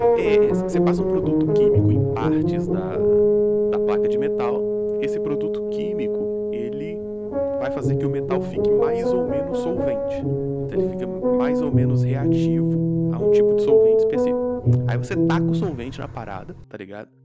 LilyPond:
\new Staff \with { instrumentName = "tuba" } { \time 4/4 \tempo 4 = 123 ais8 gis8 fis8 f8 fis8 dis8 gis8 gis,8 | cis8 dis8 f8 fis8 gis2~ | gis1~ | gis2. cis'4 |
cis4 fis8 gis8 ais8 b8 cis'8 b8 | cis'4 cis4 fis4 b4 | b,4 e2 gis4 | a4 b4 b,4 e4 | }